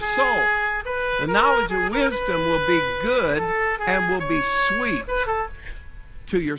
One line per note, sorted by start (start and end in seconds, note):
0.00 0.84 G#4
0.85 1.27 B4
1.27 1.69 A#4
1.69 1.90 G#4
1.92 2.10 A#4
2.10 3.36 B4
3.37 3.78 A4
3.78 4.19 G#4
4.19 5.03 C#5
5.08 5.26 B4
5.26 5.47 A4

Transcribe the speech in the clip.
soul. The knowledge of wisdom will be good and will be sweet to your